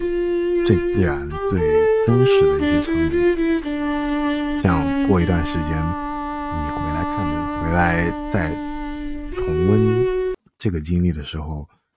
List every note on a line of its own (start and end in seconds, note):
0.00 1.29 F4
1.30 1.56 G4
1.57 2.07 A4
2.07 2.59 G4
2.59 2.84 D4
2.86 3.11 E4
3.11 3.36 F4
3.36 3.62 E4
3.63 4.64 D4
4.64 5.16 C#4
5.19 9.32 D4
9.32 10.34 F#4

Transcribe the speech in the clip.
最自然、最真实的一些场景。这样过一段时间，你回来看的，回来再重温这个经历的时候，